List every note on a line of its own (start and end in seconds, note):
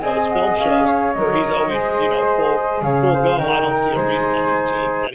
0.00 0.57 C4
0.00 1.14 G#4
0.00 0.86 D#5
0.00 0.28 G#5
0.29 0.57 F#5
0.57 1.15 C#4
0.57 1.13 F5
0.86 1.69 C#5
1.13 1.70 F#3
1.13 1.69 A#4
1.13 2.82 D#5
1.69 2.82 G#3
1.69 3.39 G#4
1.69 2.82 C5
2.82 3.39 C#3
2.82 3.12 C#5
2.82 3.38 F5
3.13 3.38 C5
3.38 3.95 D#3
3.38 5.08 D#4
3.38 3.95 A#4
3.38 3.95 G5
3.95 5.08 G#3
3.95 5.08 C5
3.95 5.08 G#5